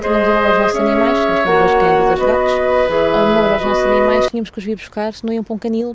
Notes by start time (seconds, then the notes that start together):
0.00 G#3 G#4 C5 D#5
0.72 C#4 C#5 E5
1.45 A#3 F#4 F#5
2.17 B3 B4 D#5
2.88 E3 G#4 E5
3.59 B3 F#4 D#5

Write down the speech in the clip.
tínhamos amor aos nossos animais, nós temos dois cães e dois gatos, amor aos nossos animais, tínhamos que os vir buscar, se não iam para um canil,